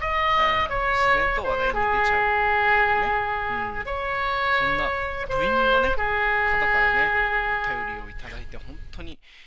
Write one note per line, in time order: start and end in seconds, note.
0.00 0.69 D#5
0.69 1.40 C#5
1.43 1.73 C5
1.73 3.85 G#4
3.85 5.26 C#5
5.28 5.97 C5
5.97 8.09 G#4